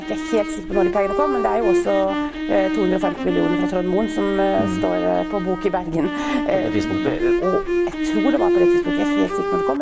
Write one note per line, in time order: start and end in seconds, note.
0.01 0.70 D#4
0.72 0.93 F4
0.93 1.61 G4
1.61 1.84 F4
1.85 2.07 D#4
2.07 2.30 D4
2.34 3.01 D#4
3.01 3.12 D4
3.16 3.27 C4
3.27 3.72 D4
3.72 6.03 D#4
6.03 6.49 D4
6.51 7.19 D#4
7.19 7.42 F4
7.42 7.66 G4
7.66 7.89 F4
7.93 8.38 D#4
8.38 8.83 F4
8.83 9.29 D4
9.29 9.75 G4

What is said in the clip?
jeg ikke helt sikker på når de pengene kom, men det er jo også 250 millioner fra Trond Moen som mm. står på bok i Bergen. På det tidspunktet? Og jeg tror det var på det tidspunktet, jeg er ikke helt sikker på når det kom,